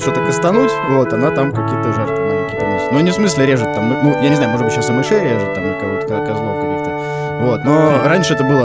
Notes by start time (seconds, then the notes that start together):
0.00 E3 E4 G#4 B4
0.51 A3 A4 C5
1.01 E3 G#4 B4
1.50 A2 C#4 E4 A4
2.03 A3 A4 E5
2.55 B3 D4
3.02 C#4 E4
3.56 D4 F#5
4.04 B3 B4 G5
4.58 A3 F#4 F#5
5.05 G3 B4 E5
5.59 A3 C#4 A4
6.07 D3 D4 F#5
7.63 D4 A4 D5
7.89 G5
8.11 C#4 E5 A5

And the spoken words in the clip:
что-то кастануть, вот, она там какие-то жертвы маленькие приносит. Ну, не в смысле режет там, ну, я не знаю, может быть, сейчас и мышей режет там, и кого-то, ко- козлов каких-то. Вот, но раньше это было,